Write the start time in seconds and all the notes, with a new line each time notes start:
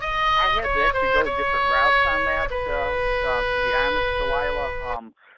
0.00 D#5
0.62 C#5
0.93 C5
1.25 C#5
2.50 B4